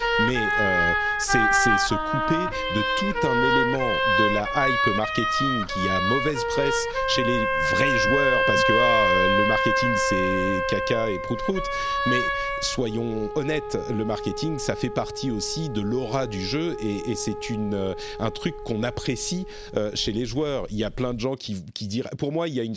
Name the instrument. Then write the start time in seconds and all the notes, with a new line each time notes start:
oboe
0.00 A#4
0.34 G#4
1.27 G4
1.89 D#4
2.51 C5
3.14 A#4
3.78 C5
4.44 C#5
5.02 D#5
5.68 C#5
6.34 A#4
6.94 C5
11.54 C#5
12.78 G#4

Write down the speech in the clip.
mais euh, c'est se couper de tout un élément de la hype marketing qui a mauvaise presse chez les vrais joueurs, parce que ah, euh, le marketing, c'est caca et prout-prout. Mais soyons honnêtes, le marketing, ça fait partie aussi de l'aura du jeu, et, c'est euh, un truc qu'on apprécie euh, chez les joueurs. Il y a plein de gens qui, qui diraient, pour moi, il y a une